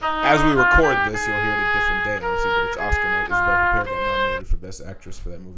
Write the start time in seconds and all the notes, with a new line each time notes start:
0.02 D#4
0.55 F4
0.82 G4
1.13 G#4
2.21 A#4
2.77 G#4
3.29 F4
3.85 C5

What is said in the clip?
as we record this, you'll hear it a different day, obviously, but it's Oscar night. Isabelle Huppert got nominated for Best Actress for that movie.